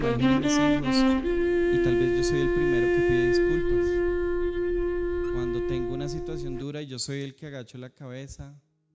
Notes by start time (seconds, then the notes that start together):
0.01 A#3
0.20 C4
0.43 D4
0.83 C4
1.24 F4